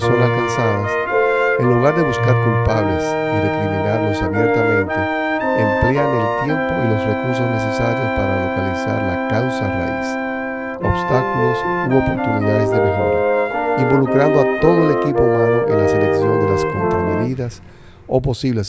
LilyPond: <<
  \new Staff \with { instrumentName = "trumpet" } { \time 4/4 \tempo 4 = 111 d''4. dis''8 f''4 d''4~ | d''4 g''2. | f''4 g''4 a''4 ais''4 | g''1~ |
g''1 | a''2 g''8 f''8 dis''8 f''8~ | f''2 dis''2 | d''4 dis''4 c''2 | }
  \new Staff \with { instrumentName = "horn" } { \time 4/4 ais'2 c''4 ais'4~ | ais'1~ | ais'2 c''4 d''4 | c''1~ |
c''1~ | c''2. g'4 | c''4 ais'8 gis'8 g'4 f'4~ | f'4 g'2 f'8 dis'8 | }
  \new Staff \with { instrumentName = "trombone" } { \time 4/4 f'1~ | f'4 dis'2. | ais4 dis'2 f'4 | e'1~ |
e'1 | f'2 dis'8 d'8 dis'4~ | dis'4 d'4 dis'4 c'4 | ais2. a4 | }
  \new Staff \with { instrumentName = "tuba" } { \time 4/4 ais,4 ais4 a4 ais4 | ais,4 dis2 dis'4 | d'4 dis'4 c'4 ais4 | c'1~ |
c'1 | f8 g8 a8 f8 c'4. ais8 | gis4 ais4 c'4 a4 | ais4 dis2 f4 | }
>>